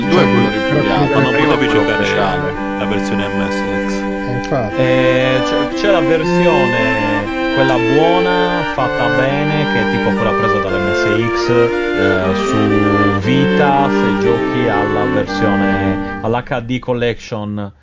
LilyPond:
<<
  \new Staff \with { instrumentName = "oboe" } { \time 4/4 \tempo 4 = 118 g''2 a''4 fis''4~ | fis''4 g''2.~ | g''1~ | g''16 a''2 g''4 a''8 g''16~ |
g''4~ g''16 fis''4 g''4.~ g''16 | d''4 f''4 d''8 dis''8 f''4 | dis''4 d''4 c''4 ais'4 | a'2 g'2 | }
  \new Staff \with { instrumentName = "violin" } { \time 4/4 b'4 c''8 ais'8 a'2~ | a'4 b'2.~ | b'4~ b'16 c''4 d''4 c''8.~ | c''2~ c''8. ais'8 a'8.~ |
a'8. ais'8 c''4 ais'4.~ ais'16~ | ais'4 c''4 ais'4. a'8 | g'2 a'4 g'4~ | g'4 fis'4 d'2 | }
  \new Staff \with { instrumentName = "viola" } { \time 4/4 d'4 e'2 d'4~ | d'1~ | d'4~ d'16 e'4 d'4 e'8.~ | e'16 f'4 c'8 d'8 e'4.~ e'16~ |
e'16 d'2.~ d'8. | g'4 f'2. | ais8 c'8 d'4 dis'8 d'4. | dis'4 d'8 c'8 ais2 | }
  \new Staff \with { instrumentName = "cello" } { \time 4/4 g4 c'4 cis'4 d'4 | d4 g2.~ | g4~ g16 c'4 b4 c'8.~ | c'16 f8 g8 a8 ais8 c'4 cis'8.~ |
cis'16 d'4 d4 g4.~ g16~ | g4 a4 ais8 c'8 d'4 | g8 a8 ais4 fis4 g4 | c4 d4 g,2 | }
>>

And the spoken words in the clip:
il due è cioè, quello ripudiato, Ma non potevi giocare ufficiale. la versione MSX. Eh, infatti. Eh, c'è, c'è la versione quella buona fatta bene che è tipo quella presa dall'MSX eh, su Vita se giochi alla versione all'HD collection